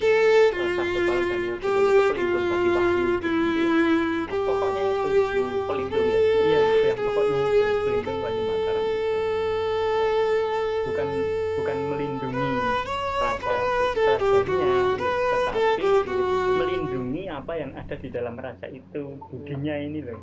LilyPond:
\new Staff \with { instrumentName = "violin" } { \time 4/4 \tempo 4 = 112 a'4 f'2 g'4 | f'2 e'2 | g'2. a'4~ | a'4 gis'2 a'4~ |
a'1~ | a'2. b'4 | cis''4 b'4 a'8 g'8 fis'4 | b'4 a'8 g'8 fis'2 | }